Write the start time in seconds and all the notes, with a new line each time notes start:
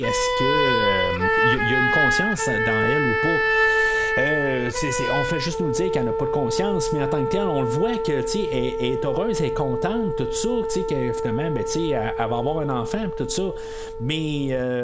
0.02 B4
1.19 A4
1.57 G#4
2.38 A4
4.73 B4
5.50 A4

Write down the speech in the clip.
est-ce que euh, il y, a une conscience dans elle ou pas? Euh, on fait juste nous le dire qu'elle n'a pas de conscience, mais en tant que tel, on le voit que elle, elle est heureuse, elle est contente, tout ça, que finalement, ben, elle, elle va avoir un enfant, tout ça. Mais